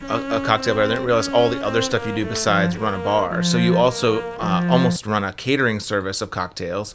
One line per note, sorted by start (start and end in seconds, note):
0.00 0.53 C#4
0.53 1.08 C4
1.10 1.65 C#4
1.65 1.91 C4
1.91 2.19 A#3
2.23 2.47 A3
2.47 2.75 F3
2.76 3.30 A#3
3.30 3.84 F3
3.84 4.39 A#3
4.42 4.96 F3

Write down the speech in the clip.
a, a cocktail bar, they don't realize all the other stuff you do besides run a bar. So you also uh, almost run a catering service of cocktails.